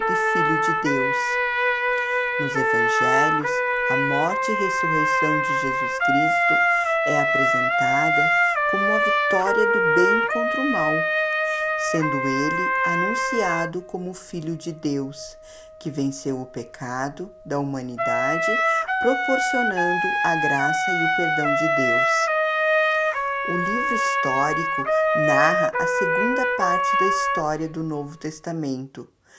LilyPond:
\new Staff \with { instrumentName = "trumpet" } { \time 4/4 \tempo 4 = 70 a'4 b'2 a'4 | b'4 c''2 f''4 | e''4 f''4 d''4 ais'4 | dis''2 c''2 |
dis''1~ | dis''4 e''4 fis''4 gis''4 | fis''4 e''4 dis''4 cis''4~ | cis''4 dis''4 b'4 cis''4 | }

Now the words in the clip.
de Filho de Deus. Nos evangelhos, a morte e ressurreição de Jesus Cristo é apresentada como a vitória do bem contra o mal, sendo ele anunciado como Filho de Deus, que venceu o pecado da humanidade, proporcionando a graça e o perdão de Deus. O livro histórico narra a segunda parte da história do Novo Testamento